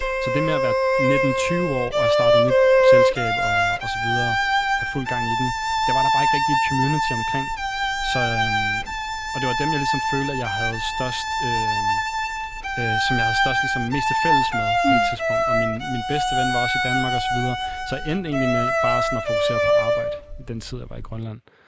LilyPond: \new Staff \with { instrumentName = "violin" } { \time 4/4 \tempo 4 = 95 c''2. d''4 | c''4 f''4 g''2 | a''1 | g''2 a''2~ |
a''8 g''8 a''2. | g''2 a''4 f''4 | e''4 fis''2.~ | fis''4 e''4. d''4. | }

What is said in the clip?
Så det med at være 19-20 år og starte et nyt selskab og, og så videre, have fuld gang i den, der var der bare ikke rigtig et community omkring. Så, øhm, og det var dem, jeg ligesom følte, at jeg havde størst... Øhm, øh, som jeg havde størst ligesom mest til fælles med på Mm. det tidspunkt. Og min, min bedste ven var også i Danmark og så videre. Så jeg endte egentlig med bare sådan at fokusere på arbejde i den tid, jeg var i Grønland.